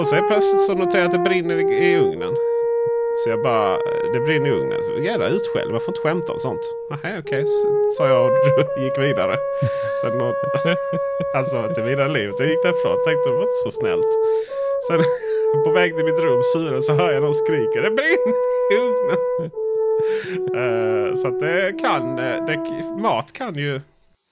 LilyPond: \new Staff \with { instrumentName = "horn" } { \time 4/4 \tempo 4 = 83 gis'8 g'8 f'4 g'4 ais'4~ | ais'1~ | ais'2 gis'4 c''4 | cis''1~ |
cis''4 b'2 a'4 | cis''8 b'8 a'4 b'4 a'4~ | a'4 b'2 a'4 | fis'2 e'2 | }